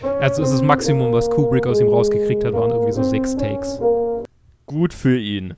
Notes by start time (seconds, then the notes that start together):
0.02 C#4
0.40 C4
0.85 A#3
1.68 G#3
2.53 A#3
2.96 C4
3.37 C#4
3.81 A#3